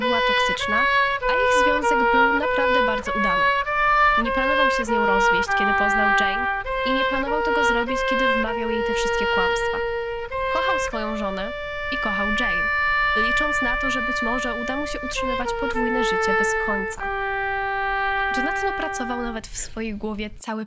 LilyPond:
\new Staff \with { instrumentName = "oboe" } { \time 4/4 \tempo 4 = 99 b'4 cis''4 b'4 ais'4 | b'4 cis''4 d''4 c''4 | ais'4 g'2 c''4 | ais'4 c''4 ais'2~ |
ais'4 c''4 d''2~ | d''1~ | d''4 c''8 ais'8 a'2 | g'1 | }